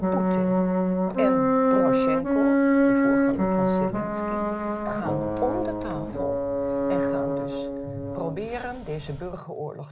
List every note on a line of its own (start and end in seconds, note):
0.00 1.11 F#3
1.14 2.22 C4
2.22 3.33 C#4
3.37 3.91 F#3
3.91 5.03 G#3
5.04 6.13 G#2
6.13 8.35 C#3